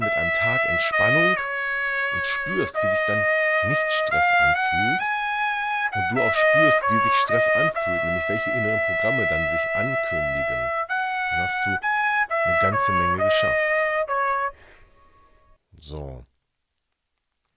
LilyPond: \new Staff \with { instrumentName = "trumpet" } { \time 4/4 \tempo 4 = 132 e''2 dis''4 cis''4~ | cis''2 dis''2~ | dis''4 f''4 fis''4 gis''4~ | gis''4 fis''8 e''8 dis''4 cis''4 |
dis''4 e''2.~ | e''1 | fis''2 gis''4 e''4 | cis''4 dis''2 cis''4 | }